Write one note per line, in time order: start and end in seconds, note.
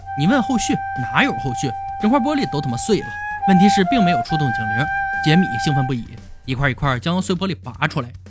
0.00 2.98 G5
2.98 3.40 G#5
3.40 3.82 G5
3.83 4.25 F5
4.27 5.94 G5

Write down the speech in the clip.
你问后续？哪有后续？整块玻璃都他妈碎了。问题是并没有触动警铃，杰米兴奋不已，一块一块将碎玻璃拔出来，